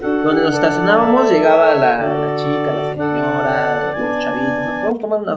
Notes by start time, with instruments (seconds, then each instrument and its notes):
0.00 tuba D4, saxophone F#4, clarinet A4 F#5
0.26 saxophone G4
0.49 saxophone A4, clarinet D5
0.98 tuba A3, clarinet E5
1.47 clarinet C#5
1.97 tuba D3, saxophone F#4, clarinet A4 D5
2.95 tuba D4, saxophone A4, clarinet D5 F#5
3.45 tuba C#4
3.93 tuba B3, saxophone D4, clarinet G#5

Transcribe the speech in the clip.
donde nos estacionábamos, llegaba la, la chica, la señora, los chavitos, ¿nos podemos tomar una